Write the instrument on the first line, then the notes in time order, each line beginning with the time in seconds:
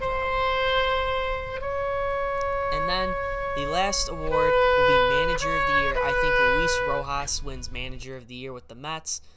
oboe
0.00 C5
1.61 C#5
4.30 B4
5.40 C#5
5.95 B4